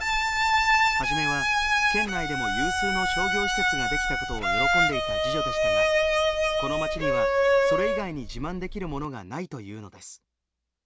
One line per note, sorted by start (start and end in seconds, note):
0.00 1.03 A5
1.03 2.06 G#5
2.08 4.41 F#5
4.42 4.91 F5
4.91 6.98 D#5
7.00 8.03 C#5